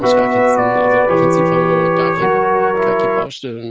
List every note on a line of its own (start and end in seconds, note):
0.00 1.08 B3
0.00 1.07 F#4
0.00 2.17 B4
0.00 0.56 E5
0.56 1.09 D5
1.07 2.17 E3
1.07 2.17 G4
1.07 3.27 C#5
2.17 3.27 F#3
2.17 2.74 F#4
2.17 3.26 A#4
2.75 3.27 E4